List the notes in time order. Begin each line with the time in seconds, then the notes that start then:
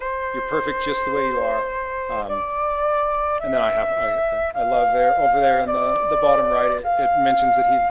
0.00 C5
2.27 D5
3.40 E5
4.53 F5
5.66 D5
6.83 F5